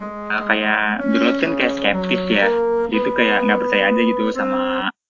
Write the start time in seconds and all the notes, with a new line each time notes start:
0.00 G#3
0.98 C#4
1.42 C#3
1.92 F#3
2.40 A#3
2.91 B3
4.34 C4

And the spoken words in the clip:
uh, kayak biru laut kan kayak skeptis ya dia tuh kayak nggak percaya aja gitu sama